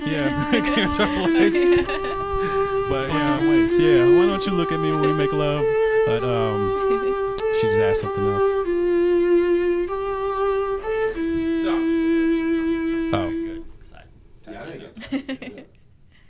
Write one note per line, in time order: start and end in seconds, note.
0.00 1.24 D4
1.24 1.51 E4
1.51 1.82 F4
1.85 3.09 G4
3.10 3.39 D4
3.39 3.69 E4
3.69 4.30 F4
4.32 5.56 G4
5.57 6.18 A4
6.18 7.39 G4
7.39 8.00 A4
8.03 8.64 G4
8.64 9.88 F4
9.88 10.81 G4
10.83 11.14 A4
11.15 13.62 E4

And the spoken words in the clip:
Yeah, can you turn off the lights? But yeah, yeah. Why don't you look at me when we make love? But um, she just asked something else. Oh, are you gonna read? No, I'm just looking. I see the comments. Oh, Alright, good. 'cause I- Yeah, I know you